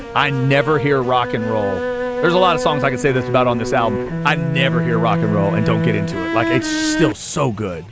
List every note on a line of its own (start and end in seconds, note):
0.00 1.02 A#3
1.02 3.04 B3
3.04 4.05 B2
4.09 6.12 E3
6.12 6.61 E4
6.61 7.11 D#4